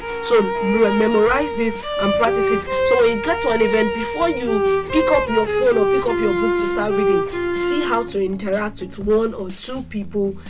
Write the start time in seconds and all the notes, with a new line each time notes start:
0.00 A#4
1.82 D5
2.24 G4
2.66 C5
3.02 A#4
4.46 G4
4.89 C5
5.26 A#4
5.46 G#4
5.72 G4
6.07 F4
6.88 G4
7.32 F4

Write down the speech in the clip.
So memorize this and practice it. So when you get to an event, before you pick up your phone or pick up your book to start reading, see how to interact with one or two people